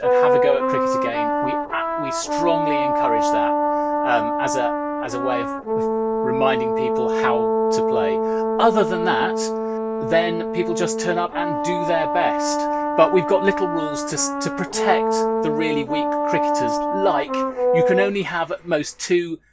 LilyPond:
\new Staff \with { instrumentName = "trombone" } { \time 4/4 \tempo 4 = 106 b4 c'4 d'4 e'4 | d'1~ | d'4 cis'4 a2~ | a1~ |
a1 | d'1~ | d'4 cis'4 a2 | d'2~ d'8 c'8 b4 | }